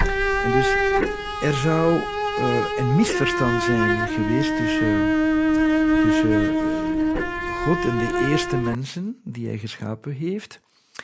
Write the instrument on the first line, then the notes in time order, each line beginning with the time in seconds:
cello
0.00 G4
1.03 G#4
3.11 F4
4.07 D#4
7.19 F4